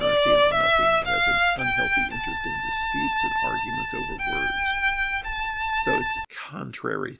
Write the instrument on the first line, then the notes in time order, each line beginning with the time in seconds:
violin
0.00 D5
0.51 E5
1.05 F5
1.58 G5
2.10 A5
4.18 G5
5.24 A5